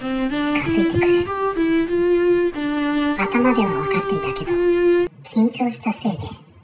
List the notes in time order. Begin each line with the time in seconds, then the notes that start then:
0.00 C4
0.30 D4
0.66 E4
0.93 F4
1.26 G4
1.56 E4
1.87 F4
2.54 D4
3.18 G4
4.46 F4